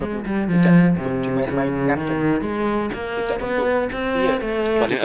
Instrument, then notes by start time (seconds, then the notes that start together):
cello
0.00 G#3
0.25 G3
0.48 F3
0.97 C3
1.50 C#3
1.95 D#3
2.41 G#3
2.93 A#3
3.40 B3
3.92 C4
4.41 A3